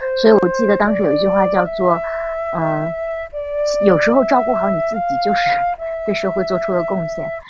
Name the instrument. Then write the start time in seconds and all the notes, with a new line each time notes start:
flute
0.00 C5
0.85 D5
1.64 E5
3.32 D5
4.13 E5
4.93 F5
5.77 E5